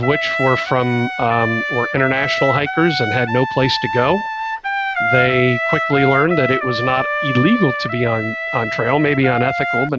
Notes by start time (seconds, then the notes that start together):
0.02 E5
0.65 F#5
1.30 D5
1.96 E5
2.65 F#5
3.27 A5
4.63 G5
4.95 F5
5.28 E5
5.93 F5
6.29 E5
6.60 D5
7.89 E5
9.22 F5